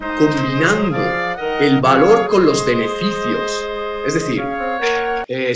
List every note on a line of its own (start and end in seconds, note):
0.00 0.66 G#3
0.00 0.44 D#4
0.00 0.92 C5
0.00 0.90 D#5
0.44 1.36 G#4
0.67 0.90 F#3
0.90 1.37 F3
0.90 1.36 D5
0.90 1.34 F5
1.34 1.82 D#3
1.34 1.83 A#4
1.34 1.82 D#5
1.34 1.80 F#5
1.82 2.04 F3
1.82 4.79 G#4
1.82 2.29 C#5
1.82 2.29 F5
2.09 2.29 F#3
2.29 4.33 G#3
2.29 4.36 C5
2.29 4.37 D#5
4.33 4.56 C#4
4.33 5.24 C#5
4.33 4.78 F5
4.58 4.80 C4
4.78 5.24 A#3
4.78 5.24 A#4
4.78 5.24 F#5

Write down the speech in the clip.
Combinando el valor con los beneficios. Es decir, eh,